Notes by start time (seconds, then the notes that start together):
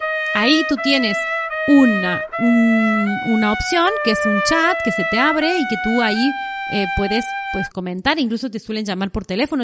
0.00 D#5
0.77 E5
1.49 D#5
2.31 E5
3.06 F#5
3.84 D5
4.60 E5
5.40 F#5
6.15 G5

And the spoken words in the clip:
Ahí tú tienes una, una opción que es un chat que se te abre y que tú ahí eh, puedes pues comentar, incluso te suelen llamar por teléfono.